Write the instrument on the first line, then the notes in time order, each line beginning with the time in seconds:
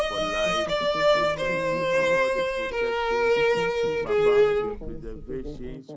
violin
0.00 D#5
0.68 D5
1.37 C5
2.71 A#4
4.06 G#4